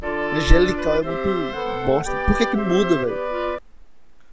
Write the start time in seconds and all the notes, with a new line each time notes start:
0.01 D3 F4 A4 D5
0.50 D4
0.77 B4
1.01 C4 G4 C5 E5
1.52 B3 A4 F#5
1.80 A3
2.03 B3 G4 D5 G5
2.54 C4 C5 E5
3.06 B3 B4 D5
3.30 F4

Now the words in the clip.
Angelical é muito bosta. Por que que muda, velho?